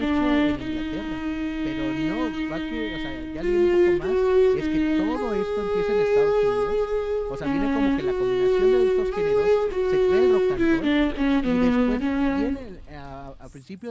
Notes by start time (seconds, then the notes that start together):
0.00 D4
0.59 D#4
3.42 F4
4.02 F#4
4.57 D#4
5.14 G#4
7.43 C#4
8.00 F#4
9.12 G#4
9.71 F#4
10.57 E4
10.83 D4
11.17 C#4
11.43 B3
12.00 C#4